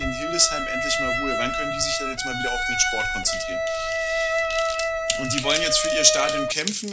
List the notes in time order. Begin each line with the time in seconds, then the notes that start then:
0.00 E5
2.16 F#5
3.26 E5
5.42 D#5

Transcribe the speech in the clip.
in Hildesheim endlich mal Ruhe? Wann können die sich dann jetzt mal wieder auf den Sport konzentrieren? Und die wollen jetzt für ihr Stadion kämpfen